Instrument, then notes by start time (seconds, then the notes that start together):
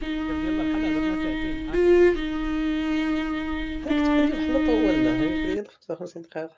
viola
0.01 D#4
1.73 F4
2.15 D#4
3.88 D4
4.31 D#4